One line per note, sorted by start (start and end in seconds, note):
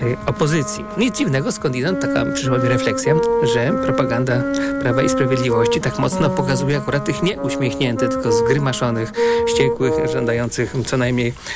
0.00 1.84 G#3
1.84 2.42 C#4
2.42 3.03 C4
3.03 3.64 A#3
3.65 4.26 C4
4.27 4.87 C#4
4.87 5.47 C4
5.47 5.78 A#3
5.80 6.09 G#3
6.09 6.71 F#3
6.72 7.33 G#3
7.33 7.94 C#3
7.94 8.24 C4
8.24 8.54 A#3
8.54 9.14 G#3
9.14 9.75 A#3
9.78 10.40 D#3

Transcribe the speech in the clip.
opozycji. Nic dziwnego, skądinąd taka przyszła mi refleksja, że propaganda Prawa i Sprawiedliwości tak mocno pokazuje akurat tych nieuśmiechniętych, tylko zgrymaszonych, wściekłych, żądających co najmniej